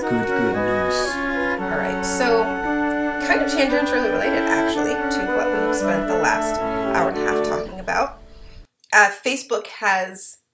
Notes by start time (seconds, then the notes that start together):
0.00 D#4 F#4 A#4 F#5
0.27 C#4
0.53 B3 D#5 G#5
1.04 C#4 F4 C#5
1.34 B4
1.57 F#3 C#4 A4 F#5
2.62 D4
3.18 C#4
3.67 B3 B4 G5
4.21 C#4 E4 A4
4.73 D4 F#5
4.98 C#4
5.25 B3 B4
5.50 A3
5.79 G3 E5
6.05 A3 A4
6.58 A2 C#4
6.84 G4
7.10 D3 A3 F#4 D5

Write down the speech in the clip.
that good good news All right. So, kind of tangentially related, actually, to what we have spent the last hour and a half talking about. Uh, Facebook has